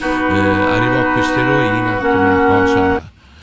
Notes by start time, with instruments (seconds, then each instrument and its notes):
0.00 bassoon B3, clarinet D#4, oboe F#4, flute B4
1.99 bassoon A#3, clarinet C#4, flute F#5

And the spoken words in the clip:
eh, arrivò questa eroina come una cosa